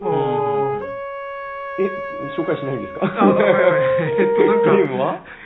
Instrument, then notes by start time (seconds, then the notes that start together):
horn
0.01 G#4
0.81 C#5
3.24 C5
4.04 A#4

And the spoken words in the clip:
ああ、え、紹介しないんですか？あ、はいはい。えっと、なんか、ゲームは？